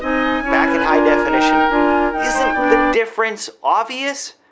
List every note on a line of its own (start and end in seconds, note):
0.00 0.41 C4
0.00 0.43 D#4
0.00 0.42 D#5
0.00 1.29 G#5
0.41 0.83 C#4
0.41 0.86 E4
0.41 0.65 C#5
0.67 0.87 B4
0.86 1.25 D4
0.86 1.27 F4
0.86 2.33 A#4
1.25 1.68 D#4
1.25 1.69 D#4
1.25 1.69 G5
1.69 2.12 D4
1.69 2.13 F4
1.69 2.12 G#5
2.12 2.54 D#4
2.12 2.56 D#4
2.12 2.95 G5
2.33 2.53 C5
2.53 2.95 B3
2.53 2.95 D4
2.53 2.95 D5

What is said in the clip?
Back in high definition. Isn't the difference obvious?